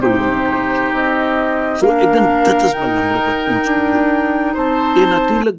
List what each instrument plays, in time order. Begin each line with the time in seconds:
0.00 bassoon C3, clarinet D#4, oboe G4, flute C5
0.92 bassoon C4, flute D#5
1.80 bassoon A#3, clarinet D4, oboe A#4, flute F5
2.72 clarinet D#4, bassoon D#4, flute G5
3.65 bassoon D4
4.53 bassoon C4, oboe C5, flute A5